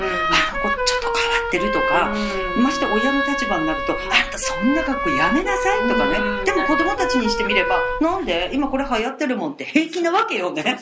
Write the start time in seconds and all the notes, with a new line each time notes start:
0.00 D#5
0.52 C#5
0.77 B4
1.01 A#4
1.56 C5
2.03 C#5
4.42 C5
4.90 C#5
5.44 B4
6.46 C#5
6.97 B4
7.23 A#4
7.49 B4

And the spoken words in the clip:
あの子ちょっと変わっってるとか、うん。まして親の立場になると、ん。あんたそんな格好やめなさいとかね、うん。でも子供たちにしてみればなんで？今これ流行ってるもんって平気なわけよね。